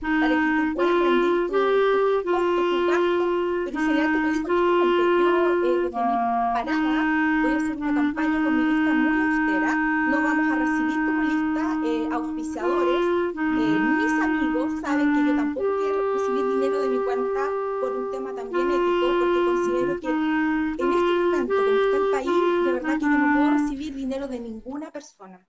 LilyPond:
\new Staff \with { instrumentName = "clarinet" } { \time 4/4 \tempo 4 = 81 dis'4 f'4 g'4 f'4~ | f'4 dis'4 f'2 | ais4 dis'4. d'8 dis'4~ | dis'1~ |
dis'4 f'4 dis'2 | d'4 g'2.~ | g'4 f'2 dis'4 | f'4 g'4 f'8. dis'16 d'4 | }